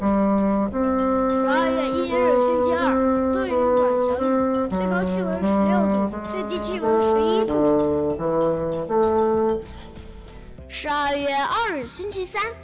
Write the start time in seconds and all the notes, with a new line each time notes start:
0.00 G3
0.71 C4
2.08 B3
2.77 C4
3.47 B3
4.17 C4
4.70 F#3
5.40 G3
6.10 G#3
6.80 A3
7.46 D3
8.17 E3
8.87 A3